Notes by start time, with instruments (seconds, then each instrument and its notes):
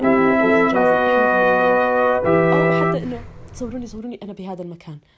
0.00 tuba C4, trombone E4, horn G4, trumpet E5
0.40 horn A4
0.71 tuba B3, trombone F#4, horn B4, trumpet D#5
2.24 tuba E3, trombone G4, trumpet E5